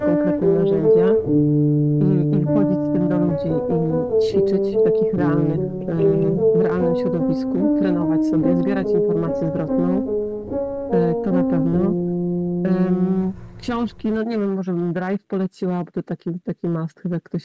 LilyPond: \new Staff \with { instrumentName = "tuba" } { \time 4/4 \tempo 4 = 146 d'4 g4 a4 d4~ | d2 d'2 | cis'8 b8 ais8 b8 a8 g4 a8~ | a8 d4 fis4 g4 a8~ |
a8 b4 c'4 d'4 dis'8~ | dis'8 c'4 gis4 cis'4 c'8~ | c'8 gis4 cis'4 ais4 c'8~ | c'8 f2.~ f8 | }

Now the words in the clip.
konkretne narzędzia i, i wchodzić z tym do ludzi i ćwiczyć w takich realnych, y, w realnym środowisku, trenować sobie, zbierać informację zwrotną, y, to na pewno. Książki, no nie wiem, może bym Drive poleciła, bo to taki, taki must, jak ktoś